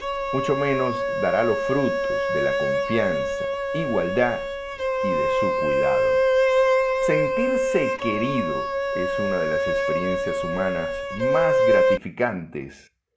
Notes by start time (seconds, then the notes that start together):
0.00 C#5
4.78 C5
7.99 C#5
11.19 C5